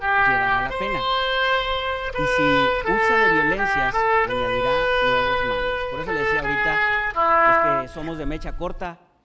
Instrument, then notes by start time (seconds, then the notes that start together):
oboe
0.00 G4
0.69 C5
2.14 B4
2.84 A4
3.57 G4
3.93 A4
4.28 B4
6.06 A4
6.42 G#4
7.14 E4